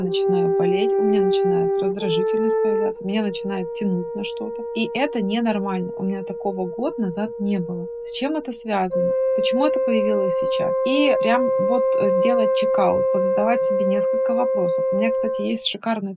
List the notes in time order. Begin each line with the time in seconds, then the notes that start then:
0.00 G4
1.98 A4
2.95 A#4
8.89 C5